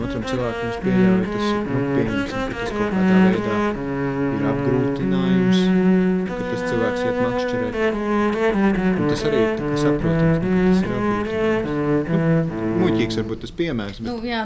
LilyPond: \new Staff \with { instrumentName = "cello" } { \time 4/4 \tempo 4 = 144 cis'8 c'8 ais4 fis4 gis4 | cis4 cis'8 c'8 ais8 gis8 fis4 | gis4 cis2. | fis2. b4~ |
b2~ b8 a8 gis4 | a8 g8 fis8 d8 a4 d4 | e4 fis4 gis4 a4 | d4 e4 a,2 | }